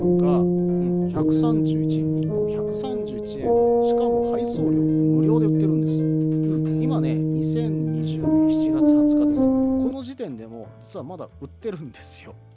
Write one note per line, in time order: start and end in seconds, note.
0.00 1.13 F3
1.15 2.28 D#3
2.28 3.41 G#3
3.44 4.54 A#3
4.54 8.22 D#3
8.23 8.78 D#4
8.78 9.34 D4
9.36 9.91 C4